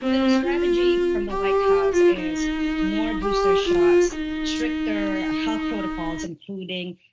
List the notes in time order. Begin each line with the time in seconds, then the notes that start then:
0.02 C4
0.43 F4
1.29 G4
1.92 F4
2.17 D#4
3.21 G4
3.66 F4
4.11 D#4